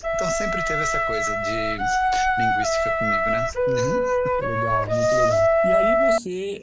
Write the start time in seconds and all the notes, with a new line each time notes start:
0.02 E5
1.78 F#5
2.63 E5
3.54 B4
4.41 C#5
4.87 D#5
5.30 E5